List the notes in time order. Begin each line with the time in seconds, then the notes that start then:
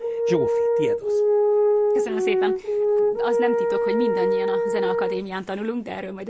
0.00 A#4
1.01 G#4
2.06 F#4
2.63 G#4
3.15 A#4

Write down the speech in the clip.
Zsófi, tiéd az. Köszönöm szépen. Az nem titok, hogy mindannyian a Zeneakadémián tanulunk, de erről majd